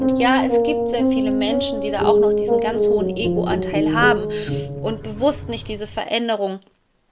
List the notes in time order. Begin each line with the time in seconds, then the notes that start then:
0.00 C4
0.49 A#3
0.98 C4
1.48 C#4
1.99 G#3
2.48 A#3
2.73 G#3
2.98 F#3
3.23 F3
3.49 F#3
3.72 D#3
4.00 G#3
4.47 C#3